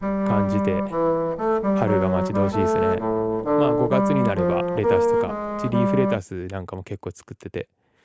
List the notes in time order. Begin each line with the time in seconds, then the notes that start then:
0.01 G3
0.90 E3
1.37 A3
1.62 G3
1.85 F#3
2.32 G3
2.51 A3
2.97 A2
3.44 D3
3.89 G3
4.34 F3
4.82 A#3
5.26 G#3
5.71 G3